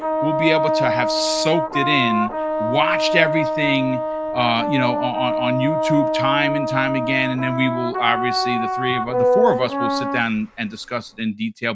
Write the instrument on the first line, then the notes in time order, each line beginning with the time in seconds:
trombone
0.00 D#4
1.73 F4
2.31 D#4
4.56 D4
5.12 D#4
7.37 E4
7.93 F#4
9.10 B3
9.67 C#4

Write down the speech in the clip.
We'll be able to have soaked it in, watched everything, uh, you know, on, on YouTube time and time again. And then we will obviously, the three of us, the four of us will sit down and discuss it in detail.